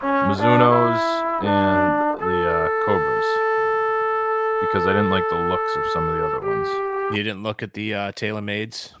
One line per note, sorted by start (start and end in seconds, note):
0.01 0.38 C#4
0.38 0.70 D4
0.70 1.43 E4
1.44 2.18 D4
2.20 6.41 A4
6.41 7.14 G4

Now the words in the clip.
Mizuno's, and the uh, Cobras because I didn't like the looks of some of the other ones. You didn't look at the uh, TaylorMades.